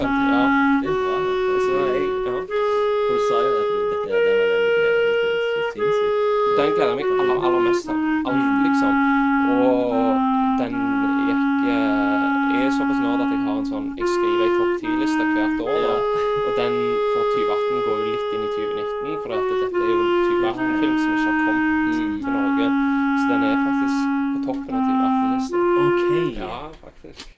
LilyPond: \new Staff \with { instrumentName = "clarinet" } { \time 4/4 \tempo 4 = 73 cis'4 fis'2 gis'4~ | gis'4 ais'2 gis'4~ | gis'8 fis'8 f'8 dis'8 cis'2 | c'4 cis'2.~ |
cis'4 f'4 dis'4 gis'4~ | gis'2.~ gis'8 fis'8 | f'4 dis'2 cis'4~ | cis'2 c'4 f'4 | }